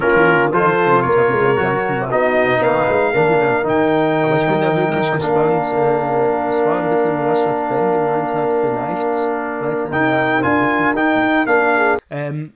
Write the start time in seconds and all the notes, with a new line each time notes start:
0.00 A#3 C#4 F4 A#4
0.52 F3 F4 A4 C5
1.02 A#3 A#4 C#5
1.31 G#3
1.56 F#3 F#4
2.08 B3 D#4 F#4 D#5
2.61 A#3 B4 F5
2.88 G#3
3.12 A#3 D4 A#4
3.63 D#3 D#4 G5
5.21 A#3 D4 F5
9.91 D#4 G5
10.42 D4 F4 G#5
10.93 D#4 G5
11.46 A#3 D4 F5
11.76 G#4